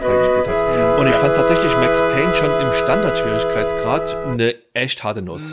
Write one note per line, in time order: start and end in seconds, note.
0.00 0.44 B3
0.00 0.44 F#4
0.00 4.37 B4
0.00 0.44 D#5
0.44 4.37 E3
0.44 4.37 G#4
0.44 4.37 E5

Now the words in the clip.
freigespielt hat. Mhm. Und ich ja. fand tatsächlich Max Payne schon im Standard-Schwierigkeitsgrad eine echt harte Nuss.